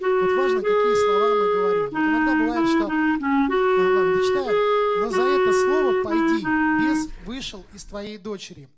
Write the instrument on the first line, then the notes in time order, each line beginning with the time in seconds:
clarinet
0.00 F#4
0.61 G#4
1.91 D#4
2.52 E4
2.86 D#4
3.19 C#4
3.48 F#4
4.44 G#4
5.10 F#4
6.07 E4
6.41 D#4